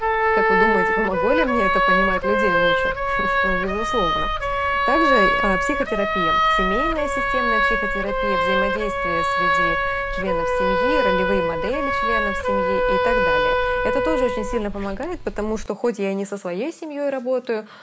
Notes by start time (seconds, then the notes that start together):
0.00 A4
1.12 B4
1.46 C#5
2.22 C5
2.95 C#5
3.67 D#5
4.40 C#5
5.85 D#5
6.96 C#5
8.06 C5
8.78 C#5
10.26 B4
11.71 C#5
12.43 B4